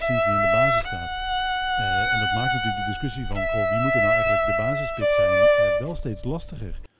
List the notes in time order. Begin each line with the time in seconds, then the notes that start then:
0.00 E5
0.84 F#5
3.35 E5
5.01 D5